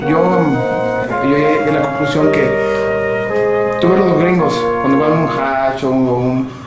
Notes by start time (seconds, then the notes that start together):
0.00 A#3 C#4 A#4 F#5
0.52 D#4 C5
1.09 G#3 F4 C#5 F5
1.63 C#4
2.18 G3 A#4 D#5
3.26 G#3 G#4 C5
3.82 F#4
4.37 A#3 F4 A#4 C#5